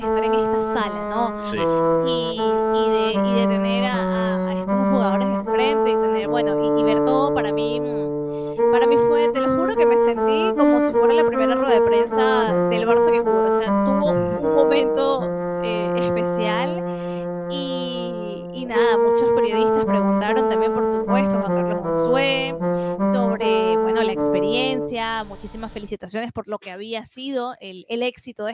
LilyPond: \new Staff \with { instrumentName = "bassoon" } { \time 4/4 \tempo 4 = 77 a4 gis4 e4 a4 | g4 fis4 g4 a4 | d2. ais4 | c'8 ais8 a8 d'8 ais8 c'8 ais8 a8 |
f8 ais8 a8 g8 f8 dis4 f8~ | f1 | ais4 a8 g8 a4 g8 f8 | e4 f8 g8 a4 d4 | }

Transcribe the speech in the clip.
estar en esta sala, ¿no? Sí y, y, de, y de tener a, a, estos dos jugadores enfrente y tener, bueno, y, y, ver todo para mí, mm, para mí fue, te lo juro que me sentí como si fuera la primera rueda de prensa del Barça que cubro, o sea, tuvo un momento eh, especial. Y, y, nada, muchos periodistas preguntaron también, por supuesto, Juan Carlos Unzué, sobre, bueno, la experiencia, muchísimas felicitaciones por lo que había sido el, el éxito de